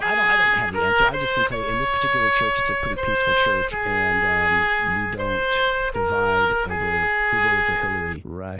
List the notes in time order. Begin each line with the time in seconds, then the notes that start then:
0.00 G#4
0.74 A#4
1.12 C5
1.51 C#5
2.96 C5
3.71 G#4
5.18 C5
5.94 A#4
6.68 G#4